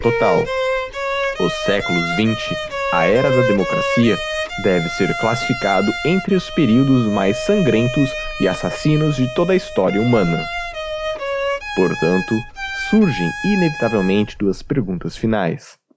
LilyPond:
\new Staff \with { instrumentName = "violin" } { \time 4/4 \tempo 4 = 134 ais'4 c''4 cis''4 dis''4 | f''4 dis''4 cis''4 c''4 | cis''4 dis''4 f''2~ | f''2 dis''2~ |
dis''1~ | dis''2 f''2 | dis''4 cis''4 gis''2 | g''4 gis''2. | }